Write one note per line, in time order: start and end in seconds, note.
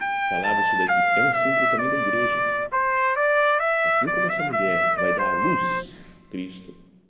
0.00 0.43 G5
0.43 0.88 A5
0.88 1.33 F5
1.33 1.77 E5
1.77 2.68 D5
2.72 3.16 C5
3.16 3.59 D5
3.59 4.04 E5
4.06 4.29 D5
4.29 4.38 E5
4.38 4.50 F5
4.52 4.97 E5
4.97 5.18 D5
5.18 5.86 C5